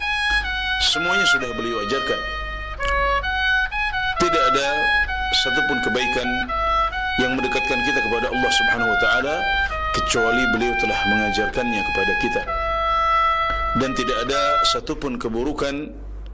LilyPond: \new Staff \with { instrumentName = "oboe" } { \time 4/4 \tempo 4 = 130 gis''4 fis''4 f''4 dis''4~ | dis''2 cis''4 fis''4 | gis''8 fis''8 e''4 gis''4 fis''4~ | fis''4 gis''8 fis''8 e''4 fis''4 |
gis''2 g''4 f''4 | g''4 dis''4 f''4 g''4~ | g''4 gis''2 e''4~ | e''2 dis''4 e''4 | }